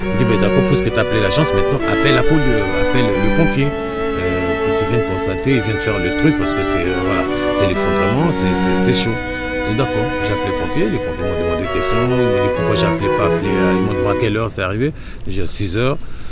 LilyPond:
<<
  \new Staff \with { instrumentName = "violin" } { \time 4/4 \tempo 4 = 134 cis''2 d''2 | e''4 fis''2 g''4 | e''1~ | e''16 fis''2 e''4 fis''8 e''16~ |
e''16 d''4 e''4 fis''4.~ fis''16~ | fis''1~ | fis''4 dis''4 e''4 dis''4 | cis''4 b'8 gis'8 ais'4 b'4 | }
  \new Staff \with { instrumentName = "violin" } { \time 4/4 ais'2 b'2 | a'2 b'2 | a'1~ | a'2~ a'16 g'4 fis'8.~ |
fis'4~ fis'16 b'4 ais'4.~ ais'16~ | ais'16 b'2.~ b'8.~ | b'2 cis''4 b'4~ | b'8 ais'8 b'4 fis'2 | }
  \new Staff \with { instrumentName = "viola" } { \time 4/4 fis'2. g'4 | e'4 d'2. | cis'1~ | cis'16 d'2. cis'8.~ |
cis'16 d'4 g'4 cis'4.~ cis'16~ | cis'16 dis'2.~ dis'8.~ | dis'4 gis'4 fis'2 | gis'8 fis'16 e'16 fis'8 e'16 dis'16 cis'4 dis'4 | }
  \new Staff \with { instrumentName = "cello" } { \time 4/4 fis2 b2 | cis'4 d'4 b4 g4 | a1~ | a16 d'2. ais8.~ |
ais16 b4 g4 fis4.~ fis16~ | fis16 b2.~ b8.~ | b2 ais4 b4 | e4 dis8 e8 fis4 b,4 | }
>>